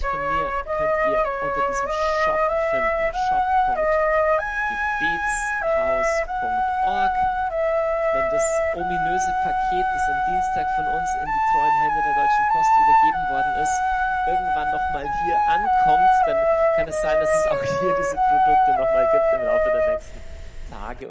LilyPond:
\new Staff \with { instrumentName = "flute" } { \time 4/4 \tempo 4 = 96 cis''4 dis''4 cis''4 dis''4 | e''4 fis''4 dis''4 gis''4~ | gis''4 e''4 fis''2 | e''2 fis''2~ |
fis''2 a''4 gis''4 | a''4 fis''2. | gis''4 fis''4 e''4 dis''4 | cis''4 fis''4 e''4 dis''4 | }